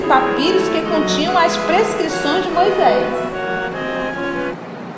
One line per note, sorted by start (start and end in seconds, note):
0.00 0.21 C#4
0.00 0.82 E4
0.00 0.41 G#4
0.00 0.82 C#5
0.23 0.42 B3
0.41 0.83 A3
0.41 1.24 A4
0.82 1.03 G#3
0.82 1.24 F#4
0.82 1.24 D#5
1.03 1.21 F#3
1.21 2.04 G#3
1.21 2.06 G#4
1.21 2.07 B4
1.21 2.06 E5
2.06 2.47 A#3
2.06 4.13 F#4
2.06 2.50 C#5
2.06 2.48 F#5
2.49 3.31 B3
2.49 3.31 B4
2.49 3.11 D#5
3.12 3.32 E5
3.31 3.72 A#3
3.31 3.72 C#5
3.31 3.71 F#5
3.71 4.13 C4
3.71 4.14 D#5
3.71 4.54 G#5
4.13 4.54 C#4
4.13 4.54 F4
4.13 4.34 C#5
4.34 4.54 B4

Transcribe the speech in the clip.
papiros que continham as prescrições de Moisés.